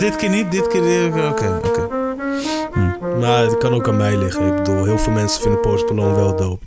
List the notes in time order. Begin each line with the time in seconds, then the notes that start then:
0.00 D#4
0.56 A#3
1.09 A3
1.61 A#3
1.89 C4
2.16 C#4
2.43 D#4
2.71 F4
3.00 F3
3.23 A#3
3.77 C4
4.32 D4
4.86 D#4
5.40 A#3
5.99 D#3